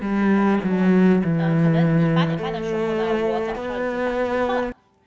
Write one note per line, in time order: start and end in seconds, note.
0.00 0.59 G3
0.64 1.22 F#3
1.23 2.37 E3
2.37 3.55 A3
3.55 4.72 B3